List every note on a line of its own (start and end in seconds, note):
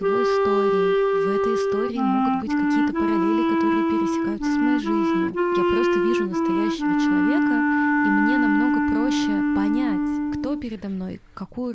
0.00 1.93 G4
1.93 2.41 C4
2.45 2.91 D4
2.91 4.36 E4
4.37 4.82 D4
4.82 5.30 E4
5.34 6.28 F4
6.28 6.77 E4
6.77 10.64 D4